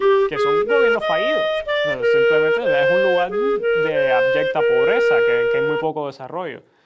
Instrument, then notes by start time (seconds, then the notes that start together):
clarinet
0.00 G4
0.33 G#4
0.66 A#4
0.99 D#5
1.65 D5
1.99 A#4
2.62 C5
3.28 G#4
3.59 A#4
3.91 C5
4.56 A#4